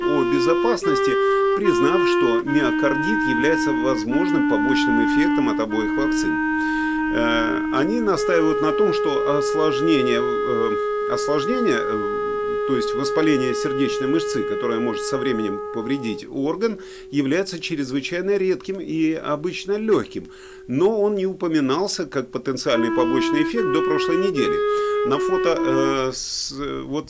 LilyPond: \new Staff \with { instrumentName = "clarinet" } { \time 4/4 \tempo 4 = 74 f'4 g'4 f'4 dis'4~ | dis'4 d'2 dis'4~ | dis'2 gis'2~ | gis'1~ |
gis'1 | fis'1~ | fis'1 | e'4 fis'4 gis'4 fis'8 e'8 | }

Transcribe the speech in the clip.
о безопасности, признав, что миокардит является возможным побочным эффектом от обоих вакцин. Э, они настаивают на том, что осложнение э, осложнение, э, то есть воспаление сердечной мышцы, которое может со временем повредить орган, является чрезвычайно редким и обычно легким. Но он не упоминался как потенциальный побочный эффект до прошлой недели. На фото э, с, вот